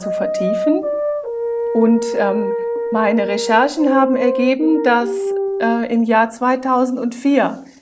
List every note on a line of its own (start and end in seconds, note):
0.00 0.82 D#5
0.82 1.23 D5
1.23 3.73 A#4
3.76 4.59 C5
4.59 4.99 A#4
4.99 5.83 G4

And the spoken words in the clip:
zu vertiefen. Und ähm, meine Recherchen haben ergeben, dass äh, im Jahr 2004